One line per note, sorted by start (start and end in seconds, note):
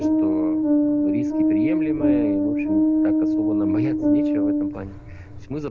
0.00 0.63 D#4
0.63 1.29 D4
1.29 1.96 D#4
1.99 2.65 D4
2.65 3.98 D#4
4.01 4.68 D4